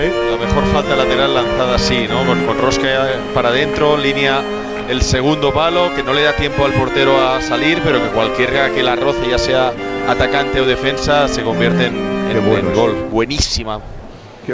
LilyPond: <<
  \new Staff \with { instrumentName = "violin" } { \time 4/4 \tempo 4 = 146 d''4 dis''4 f''8 dis''8 d''4 | dis''4 f''4 cis''4 dis''4~ | dis''1~ | dis''4.~ dis''16 f''4 g''4 gis''16~ |
gis''8. f''4 g''4. f''8 dis''16~ | dis''8. f''8 dis''8 d''2 f''16~ | f''2 dis''2 | d''8 dis''16 f''16 dis''4 d''8. c''4~ c''16 | }
  \new Staff \with { instrumentName = "violin" } { \time 4/4 ais'2 c''4 ais'4~ | ais'4 gis'4. g'8 gis'4~ | gis'1~ | gis'8. c''4 cis''2 c''16~ |
c''8. ais'4. c''8 d''4 c''16~ | c''4.~ c''16 ais'2 g'16~ | g'1 | gis'4 g'2. | }
  \new Staff \with { instrumentName = "viola" } { \time 4/4 f'4 g'4 f'2 | ais4 c'4 cis'4 c'4~ | c'1~ | c'8. gis'2 ais'4 dis'16~ |
dis'8. f'4 dis'4 d'4 g'16~ | g'8. f'2. d'16~ | d'2 c'2~ | c'2 b4 e'4 | }
  \new Staff \with { instrumentName = "cello" } { \time 4/4 ais4 g4 a4 ais8 gis8 | g4 f4 ais4 gis4~ | gis1~ | gis4.~ gis16 cis'4 ais4 c'16~ |
c'8. d'4 dis'4 b4 c'16~ | c'16 ais8 a4 ais2 b16~ | b2 c'4 a4 | f4 g2 c4 | }
>>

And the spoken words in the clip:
¿eh? la mejor falta lateral lanzada así, ¿no? Con, con Rosca para adentro, línea el segundo palo, que no le da tiempo al portero a salir, pero que cualquiera que la roce, ya sea atacante o defensa, se convierte en, en- bueno en es. gol. Buenísima. Qué